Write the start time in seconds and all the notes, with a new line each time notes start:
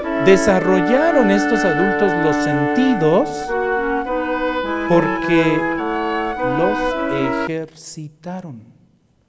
0.00 C#4 E4 A4 E5
0.57 D4 F#5
1.74 D3
3.46 A#3 F#4
3.75 C#4
4.05 B3 D#4 B4
4.61 G#3 E4 G#5
4.89 F#3 A4
5.21 E3 B4
5.46 G#4
5.76 A3 C#5 F#5
6.34 B3 D#4 B4
6.90 C#4 E4 E5
7.22 A#4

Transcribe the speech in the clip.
Desarrollaron estos adultos los sentidos porque los ejercitaron.